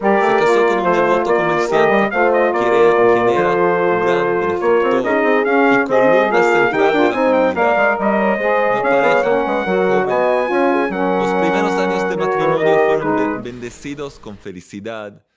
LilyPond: <<
  \new Staff \with { instrumentName = "trumpet" } { \time 4/4 \tempo 4 = 143 d''2 c''4 d''4 | dis''4 f''8 dis''8 d''2 | c''2. cis''4 | dis''4 f''4 dis''4 f''4 |
g''4 gis''8 g''8 f''4 dis''4~ | dis''4 f''4 fis''2 | gis''2 fis''2~ | fis''4 cis''4 dis''4 b'4 | }
  \new Staff \with { instrumentName = "horn" } { \time 4/4 ais'2 c''4 ais'4~ | ais'4 c''4 ais'2 | a'2. ais'4 | gis'2 c''4 f'4 |
ais'4 c''4 d''4 dis''8 cis''8 | c''4 cis''4. b'8 ais'4 | dis''4 cis''8 gis'8 ais'2~ | ais'2. gis'4 | }
  \new Staff \with { instrumentName = "saxophone" } { \time 4/4 g'4 f'2. | g'4 f'2.~ | f'1 | dis'4 cis'4 gis'2 |
g'8 f'8 dis'4 ais'2 | gis'2 cis'4 fis'4~ | fis'4 f'4 cis'2~ | cis'4 fis'4 g'4 dis'4 | }
  \new Staff \with { instrumentName = "bassoon" } { \time 4/4 g8 a8 ais4 a4 ais4 | a8 g8 a4 ais4 ais,4 | f2. ais8 c'8 | cis'8 c'8 cis'4 c'4 ais4 |
dis'8 d'8 c'4 ais8 gis8 g4 | gis4 cis'8 b8 ais8 gis8 fis4 | b4 cis'4 fis2~ | fis4. e8 dis4 gis4 | }
>>